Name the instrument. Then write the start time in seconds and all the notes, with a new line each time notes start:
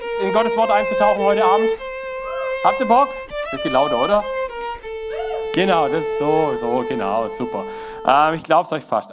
violin
0.00 A#4
0.60 C5
1.17 A4
1.78 C5
3.30 D5
3.45 E5
3.56 D5
4.21 C5
4.48 A#4
4.82 A4